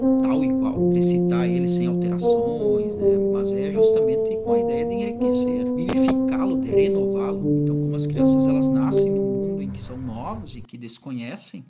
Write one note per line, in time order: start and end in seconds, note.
0.00 0.74 C4
0.75 2.21 F3
2.21 2.58 A#3
2.59 2.96 G#3
3.00 3.74 G3
3.74 4.45 A3
4.45 5.19 A#3
5.19 5.93 B3
5.93 6.67 C4
6.70 7.41 G3
7.41 8.14 D3
8.17 8.90 C4
8.90 9.64 G3